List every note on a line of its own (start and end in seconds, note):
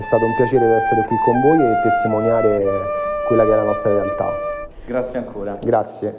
0.00 0.52 A5
0.55 1.06 G5
1.09 1.33 A5
1.33 1.58 G5
1.58 2.08 F5
2.08 2.60 E5
2.63 4.70 D5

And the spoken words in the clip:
stato un piacere essere qui con voi e testimoniare quella che è la nostra realtà. Grazie ancora. Grazie,